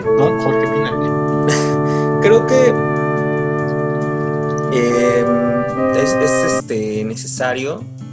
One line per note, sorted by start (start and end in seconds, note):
0.00 4.85 A3
0.00 0.91 A3
0.00 0.89 E4
0.00 0.90 C#5
0.89 4.88 D3
0.89 4.86 F#4
0.89 5.75 D5
4.88 5.74 B3
4.88 6.60 G4
4.88 5.76 D5
5.74 6.60 C4
5.74 6.60 C5
5.74 6.60 D#5